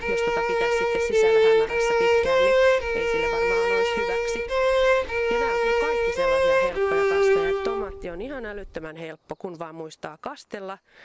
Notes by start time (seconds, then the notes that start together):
0.00 A#4
1.11 A4
1.68 A#4
2.24 C5
2.79 A#4
4.48 C5
5.07 A#4
6.15 C5
6.74 G4